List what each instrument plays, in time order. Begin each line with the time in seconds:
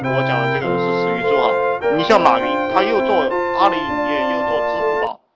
0.00 tuba C3, trombone E4, horn C5, trumpet G5
0.32 horn A#4
0.61 tuba F3, trombone C4, horn A4, trumpet F5
1.20 tuba A3, trombone F4, horn C5
1.81 tuba A#3, trombone A#4, horn D5, trumpet G5
1.97 trombone F4
2.09 tuba C4, trombone E4, horn C5
2.39 tuba D4, trombone F4
2.70 tuba E4, trombone G4
2.97 tuba C4, trombone E4
3.28 trombone F4, tuba F4, trumpet A5
3.56 tuba E4
3.87 tuba D4, horn D5
4.17 tuba C4
4.47 tuba A#3
4.78 tuba A3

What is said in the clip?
我讲的这个人是史玉柱哈。你像马云，他又做阿里影业，又做支付宝。